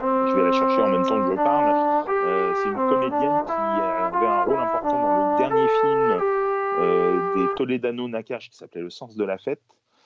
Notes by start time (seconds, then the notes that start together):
0.00 C4
1.35 D4
2.07 G4
2.75 C4
3.09 D4
3.48 E4
4.12 F4
4.49 E4
4.82 D4
5.50 A4
6.18 G4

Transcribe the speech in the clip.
Je vais la chercher en même temps que je parle. Euh, c'est une comédienne qui avait un rôle important dans le dernier film euh, des Toledano Nakash qui s'appelait Le sens de la fête.